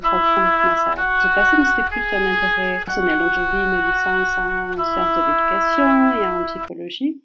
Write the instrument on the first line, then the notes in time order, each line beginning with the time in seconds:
oboe
0.03 E4
0.96 F#4
1.90 G#4
2.87 F#4
4.76 E4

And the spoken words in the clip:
comprendre comment ça se passait, mais c'était plus un intérêt personnel. Donc j'ai fait une licence en sciences de l'éducation et en psychologie.